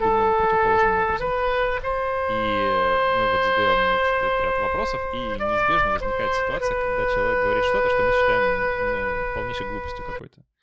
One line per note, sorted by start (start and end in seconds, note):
0.00 1.19 A4
1.19 1.79 B4
1.83 5.38 C5
5.38 5.98 D5
6.00 6.60 C5
6.61 10.19 B4